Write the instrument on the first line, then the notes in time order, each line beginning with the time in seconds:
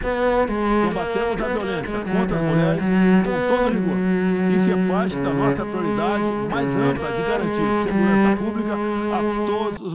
cello
0.03 B3
0.48 G#3
0.91 A#3
1.40 B3
1.60 A#3
1.86 G#3
2.06 F#3
2.31 E3
2.80 F#3
3.25 B3
3.71 F#3
5.11 C#3
5.56 G#3
6.53 C#3
6.96 A#3
7.40 G#3
7.90 G3
8.36 G#3